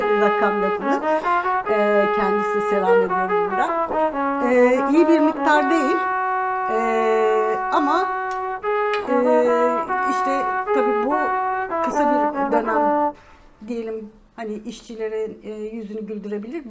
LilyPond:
\new Staff \with { instrumentName = "trombone" } { \time 4/4 \tempo 4 = 146 gis'2 cis'8 dis'8 f'8 fis'8 | gis'2. ais'8 fis'8 | gis'8 fis'8 e'8 dis'8 cis'4 b8 cis'8 | dis'4 cis'8 fis'2~ fis'8~ |
fis'1~ | fis'4 gis'4 cis'8 dis'8 e'4 | fis'2 gis'4 fis'4~ | fis'8 e'8 d'4 cis'8 d'16 e'16 d'4 | }